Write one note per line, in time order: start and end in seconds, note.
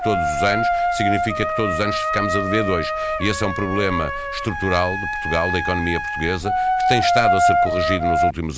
0.00 1.28 F5
1.28 3.19 D#5
3.19 4.46 C#5
4.47 6.38 G#5
6.43 7.02 F#5
7.02 7.65 F5
7.65 7.97 D#5
7.98 8.30 F5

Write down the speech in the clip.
todos os anos, significa que todos os anos ficamos a dever 2. E esse é um problema estrutural de Portugal, da economia portuguesa, que tem estado a ser corrigido nos últimos